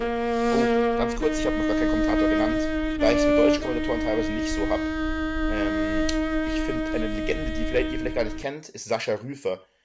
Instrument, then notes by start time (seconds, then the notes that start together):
viola
0.00 A#3
1.20 D#4
2.99 D4
3.61 D#4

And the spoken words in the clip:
Oh, ganz kurz, ich habe noch gar keinen Kommentator genannt, da ich es mit deutschen Kommentatoren teilweise nicht so habe. Ähm, ich finde eine Legende, die vielleicht, ihr vielleicht gar nicht kennt, ist Sascha Rüfer.